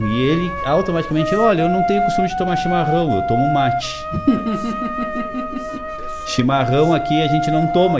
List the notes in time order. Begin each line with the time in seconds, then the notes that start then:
0.00 C#5
1.15 D#5
1.56 F5
2.28 F#5
3.05 F5
3.81 D#5
6.47 F5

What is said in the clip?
E ele automaticamente: "Olha, eu não tenho costume de tomar chimarrão, eu tomo mate." chimarrão aqui a gente não toma